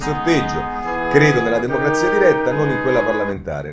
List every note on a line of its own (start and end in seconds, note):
0.00 0.83 G#3
0.00 1.65 B3
0.00 0.81 D#4
0.00 1.66 G#4
0.83 1.65 E3
0.83 1.67 G#4
1.65 2.49 D#3
1.65 3.31 D#4
1.65 2.49 G4
1.65 2.50 A#4
2.49 3.32 G#3
2.49 3.32 G#4
2.49 3.32 B4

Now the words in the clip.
sorteggio. Credo nella democrazia diretta, non in quella parlamentare.